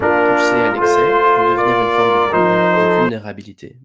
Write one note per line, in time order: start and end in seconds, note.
0.00 0.77 A#3
0.00 0.76 D4
0.00 1.95 F4
0.00 0.79 A#4
0.76 1.56 A3
0.76 2.31 F4
0.76 1.57 C5
1.56 2.32 A#3
1.56 2.33 D5
1.95 2.73 A#4
2.31 3.09 F3
2.31 3.08 D#4
2.31 3.09 C5
2.73 3.09 A4